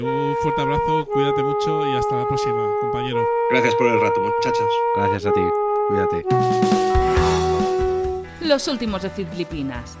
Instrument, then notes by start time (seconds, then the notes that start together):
saxophone
0.00 A#4
1.05 G#4
3.10 A#4
5.20 G#4
6.20 F#4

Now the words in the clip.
un fuerte abrazo, cuídate mucho y hasta la próxima, compañero. Gracias por el rato, muchachos. Gracias a ti. Cuídate. Los últimos de Filipinas,